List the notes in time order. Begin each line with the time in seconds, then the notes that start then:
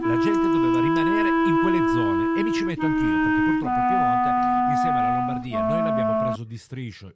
0.00 E4
2.76 D#4
3.62 B3
5.50 A3